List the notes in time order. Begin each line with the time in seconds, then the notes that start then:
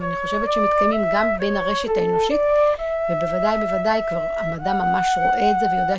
0.00 C#5
0.46 D5
0.92 E5
1.39 C#5
1.86 A4
2.30 D5
2.77 E5
4.58 F#5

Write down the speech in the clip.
ואני חושבת שמתקיימים גם בין הרשת האנושית, ובוודאי בוודאי כבר המדע ממש רואה את זה ויודע